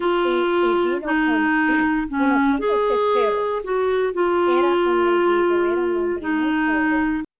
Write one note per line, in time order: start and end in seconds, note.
0.00 1.01 F4
1.04 2.07 D#4
2.08 2.59 C#4
2.59 3.62 G#4
3.63 4.13 F#4
4.13 6.20 F4
6.20 7.24 D#4